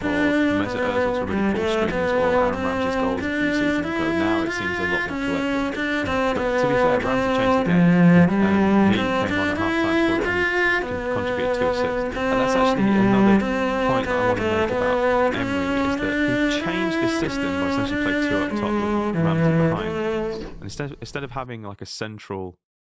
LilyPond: \new Staff \with { instrumentName = "cello" } { \time 4/4 \tempo 4 = 94 d'4 b4 g8 a8 b4 | c'4 d'4 e'4 f'4 | cis'4 d'8 c'8 b4 c'4 | f4 g4 c'8 d'8 e'4 |
f'4 b2 c'4 | g4 c'4 b8 a8 b4 | cis'4 d'4 e'4 cis'4 | d'4 gis4 e4 a4 | }